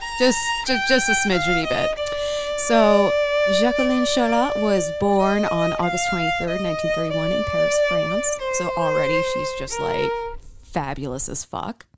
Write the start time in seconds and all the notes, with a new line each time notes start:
0.00 A#5
0.66 G5
1.31 F5
1.63 D#5
1.96 D5
5.18 D#5
5.82 F5
6.46 D#5
7.10 D5
8.38 C5
9.70 A#4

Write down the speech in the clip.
just just just a smidgeny bit. So Jacqueline Cholat was born on August 23rd, 1931 in Paris, France. So already she's just like fabulous as fuck.